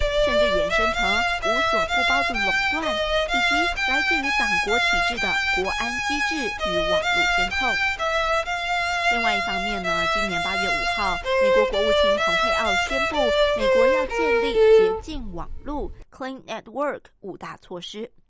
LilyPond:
\new Staff \with { instrumentName = "violin" } { \time 4/4 \tempo 4 = 128 d''4. e''8 f''4 e''4 | f''4 g''4 dis''4 f''4 | g''4 gis''4 f''4 g''4 | gis''2 dis''4 f''4 |
g''4 e''4 f''2~ | f''4 e''4 f''2 | c''4 d''4 e''4 f''8 e''8 | d''4 c''4 ais'4 a'4 | }